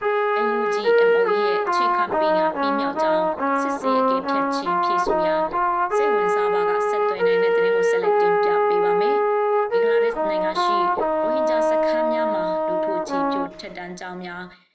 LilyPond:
\new Staff \with { instrumentName = "trombone" } { \time 4/4 \tempo 4 = 142 gis'2 ais'4 gis'4 | f'4 dis'4 cis'4 dis'4 | cis'4 c'4 cis'4 f'4 | dis'4 f'4 gis'2~ |
gis'4 ais'2 gis'4~ | gis'2. ais'4 | dis'4 f'4 dis'2~ | dis'2. cis'4 | }